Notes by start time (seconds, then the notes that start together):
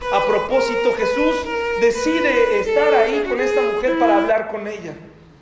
0.01 B4
0.50 A#4
0.97 B4
1.44 A#4
1.94 B4
2.64 A4
3.12 G#4
3.25 F#4
3.36 G#4
3.86 E4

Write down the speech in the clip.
A propósito, Jesús decide estar ahí con esta mujer para hablar con ella.